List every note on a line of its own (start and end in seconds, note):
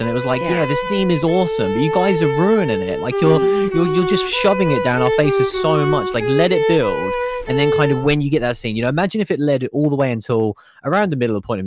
0.00 1.24 B4
1.27 3.09 A4
3.09 3.71 G4
3.71 4.31 F#4
4.31 4.93 B4
4.95 5.22 A4
5.22 5.53 G4
5.53 6.15 F#4
6.19 6.49 G#4
6.49 6.80 A4
6.81 7.43 B4
7.46 8.07 A4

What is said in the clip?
And it was like, yeah, Yeah. this theme is awesome, but you guys are ruining it. Like you're Mm. you're you're just shoving it down our faces so much. Like let it build, and then kind of when you get that scene, you know, imagine if it led all the way until around the middle of the point of